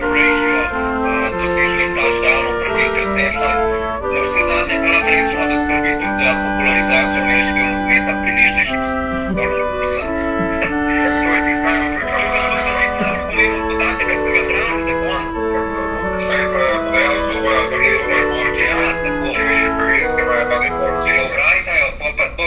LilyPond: <<
  \new Staff \with { instrumentName = "flute" } { \time 4/4 \tempo 4 = 90 ais'4 c''2 d''4 | e''4 f''8 cis''8 d''4 e''8 g''8 | fis''4 g''2.~ | g''4 e''4 d''4 e''4 |
fis''2 e''4 d''4 | cis''4 b'2 cis''4 | d''4 e''8 d''8 cis''4 b'4~ | b'4 a'4 b'4 gis'4 | }
  \new Staff \with { instrumentName = "oboe" } { \time 4/4 f'4. g'8 a'4 ais'4~ | ais'4 e'4 d'4 a'4~ | a'4 b'2.~ | b'4 g'4 b'4 a'4~ |
a'2 b'2 | a'2 gis'4 a'4~ | a'4 b'4. a'4. | gis'4 e'4 fis'4 e'4 | }
  \new Staff \with { instrumentName = "clarinet" } { \time 4/4 d'4 c'4 f'2 | g'4 a'4 g'8 f'8 e'8 cis'8 | d'1~ | d'4 c'4 g'8 fis'8 e'4 |
d'2 b2 | e'4 fis'4 e'2 | fis'4 e'4. fis'16 g'16 fis'4 | e'8 d'8 cis'4 b2 | }
  \new Staff \with { instrumentName = "bassoon" } { \time 4/4 ais4 a4 f4 ais4 | a8 g8 a4 b4 cis'8 a8 | d'8 d8 g2.~ | g4 c'4 b4 cis'4 |
d'2 gis2 | a4 d4 e4 a8 gis8 | fis4 gis4 a4 d4 | e4 a,4 dis4 e4 | }
>>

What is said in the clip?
ratio uh, doseženih touchdownov proti interceptionom. Na vse zadnje pa lahko rečemo, da skrbi tudi za popularizacijo ameriškega nogometa pri nižjih spolih. to je ti znano To je tisti najbolj pomemben podatek, ki sem ga hranil za konc. Kad se odločiš, da je podajal zobra, da ni dober bol. Ja, tako. Če je še prvenske, ima je bol. Če ga obrajtajo, pa, pa to